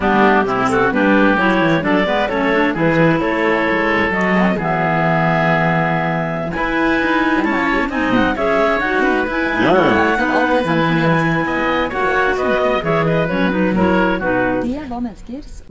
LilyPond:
<<
  \new Staff \with { instrumentName = "clarinet" } { \time 4/4 \tempo 4 = 131 g'4. a'8 b'4 cis''4 | d''4 cis''4 b'4 cis''4~ | cis''4 dis''4 e''2~ | e''2~ e''16 gis''4.~ gis''16~ |
gis''16 a''4 gis''8 fis''8 e''4 fis''8.~ | fis''16 gis''4 fis''2 gis''8.~ | gis''2 fis''4 dis''4 | e''8 dis''8 cis''8 b'8 cis''4 b'4 | }
  \new Staff \with { instrumentName = "oboe" } { \time 4/4 d'4 e'8 fis'8 g'2 | a'8 b'8 a'4 gis'4 a'4~ | a'2 gis'2~ | gis'2~ gis'16 b'4.~ b'16~ |
b'16 cis''4 dis''4 cis''4. b'16~ | b'4~ b'16 cis''4 b'4.~ b'16~ | b'4 dis''4 cis''4 b'8 dis''8 | cis''8 b'4. ais'4 fis'4 | }
  \new Staff \with { instrumentName = "clarinet" } { \time 4/4 b4 c'4 d'4 e'4 | d'8 b8 cis'8 d'8 e'2~ | e'4 fis'4 b2~ | b2~ b16 e'4.~ e'16~ |
e'4~ e'16 dis'4 gis'4 fis'8.~ | fis'16 e'8 dis'8 e'4 dis'4 e'8.~ | e'2 fis'2 | gis'4 cis'8 dis'8 e'4 dis'4 | }
  \new Staff \with { instrumentName = "cello" } { \time 4/4 g4 c4 g4 fis8 e8 | fis8 gis8 a4 e4 a4 | gis4 fis4 e2~ | e2~ e16 e'4 dis'8.~ |
dis'16 cis'4 c'4 cis'4 dis'8.~ | dis'16 e'4 a4 b4 e8.~ | e4 b4 ais4 b4 | e4 fis2 b,4 | }
>>